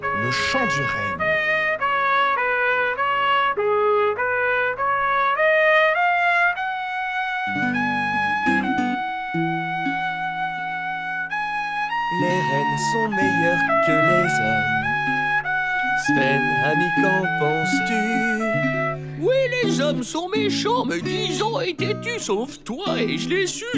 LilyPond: \new Staff \with { instrumentName = "trumpet" } { \time 4/4 \tempo 4 = 101 cis''2 dis''4 cis''4 | b'4 cis''4 gis'4 b'4 | cis''4 dis''4 f''4 fis''4~ | fis''4 gis''4. fis''4.~ |
fis''2. gis''4 | ais''2 gis''4 e''4 | fis''4 gis''4 fis''4 gis''4~ | gis''4 fis''2 e''4 | }